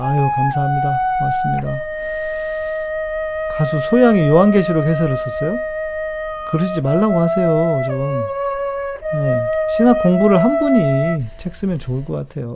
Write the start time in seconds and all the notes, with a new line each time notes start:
0.00 G#5
0.52 F#5
1.64 D#5
6.82 E5
7.89 C#5
9.00 D#5
10.09 E5